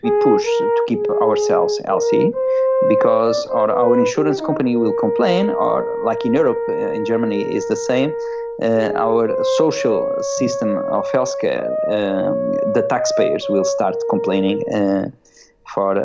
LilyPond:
\new Staff \with { instrumentName = "horn" } { \time 4/4 \tempo 4 = 130 gis'4 ais'4 gis'2 | ais'4 c''2 d''8 c''8 | b'4 g'8 dis'8 ais'2~ | ais'1~ |
ais'2. gis'4 | c''4 cis''2.~ | cis''4 dis''4 cis''2 | dis''4 cis''4 ais'2 | }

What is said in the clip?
be pushed to keep ourselves healthy because our, our insurance company will complain, or like in Europe, uh, in Germany, is the same. Uh, our social system of healthcare, um, the taxpayers will start complaining uh, for